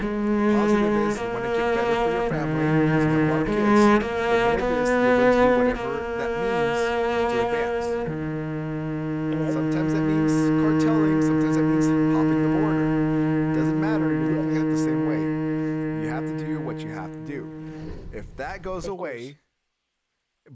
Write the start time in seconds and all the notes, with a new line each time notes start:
0.00 G#3
1.15 A#3
2.30 D#3
3.46 G#3
4.01 A#3
4.59 B3
5.75 A#3
8.07 D#3